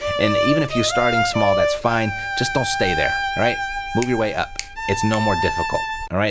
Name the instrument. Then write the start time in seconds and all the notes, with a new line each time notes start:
violin
0.00 D5
0.69 D#5
0.90 F5
1.33 D5
1.84 G5
4.75 A5